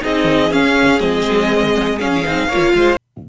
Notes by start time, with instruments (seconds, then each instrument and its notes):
0.00 cello C4, viola D#4, violin G#4 D#5
0.51 cello C#4, viola C#4, violin F5
0.99 cello G#3, viola C4, violin D#5
1.99 viola C#4, cello C#4, violin F5
2.25 cello C4, viola D#4
2.47 cello A#3, viola F4, violin C#5
2.74 cello G#3, violin C5